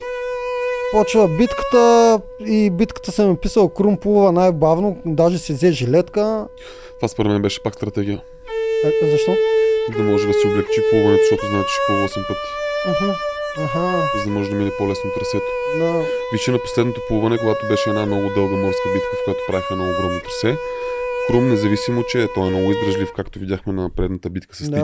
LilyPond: \new Staff \with { instrumentName = "violin" } { \time 4/4 \tempo 4 = 83 b'2 cis''4 b'4~ | b'1~ | b'2.~ b'8. a'16~ | a'4.~ a'16 gis'4 a'4 cis''16~ |
cis''8. d''2 cis''4 b'16~ | b'1 | cis''4 b'2 cis''4 | b'2. ais'4 | }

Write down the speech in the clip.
Почва битката и битката съм писал Крум плува най-бавно, даже се взе жилетка. Това според мен беше пак стратегия. Так, защо? Да може да си облегчи плуването, защото знае, че ще плува 8 пъти. Uh-huh. Аха, За да може да мине по-лесно трасето. да. Вижте на последното плуване, когато беше една много дълга морска битка, в която правиха едно огромно трасе. Крум, независимо, че той е много издръжлив, както видяхме на предната битка с Да.